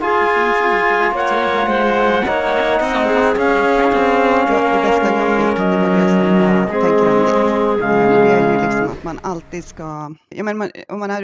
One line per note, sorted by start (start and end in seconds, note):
0.00 2.22 F4
0.00 1.11 F4
0.00 1.13 G#4
0.00 1.12 G#5
1.11 1.66 A#3
1.11 1.68 C#5
1.11 3.37 F#5
1.66 2.22 G#3
1.66 2.24 C5
2.25 2.80 A#3
2.25 3.35 D#4
2.25 2.79 C#5
2.79 3.35 C4
2.79 3.06 D#5
3.06 4.44 G#4
3.35 6.68 C#4
3.35 3.91 C#4
3.35 5.58 F5
3.92 4.47 C4
4.47 5.00 A#3
4.47 6.69 A#4
5.00 5.56 G#3
5.57 6.67 F#3
5.57 7.79 D#5
6.67 7.78 G#3
6.67 7.78 C4
6.67 8.91 G#4
7.78 8.91 C#3
7.78 8.90 G#3
7.78 8.91 F5